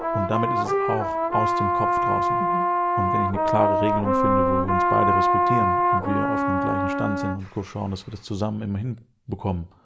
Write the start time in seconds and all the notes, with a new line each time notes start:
0.00 E4
0.31 F4
0.67 G4
1.00 E4
1.31 F4
3.35 D#4
4.04 C4
4.67 F4
6.04 C#4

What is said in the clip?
Und damit ist es auch aus dem Kopf draußen. Mhm. Und wenn ich eine klare Regelung finde, wo wir uns beide respektieren und wir auf einem gleichen Stand sind und schauen, dass wir das zusammen immer hinbekommen,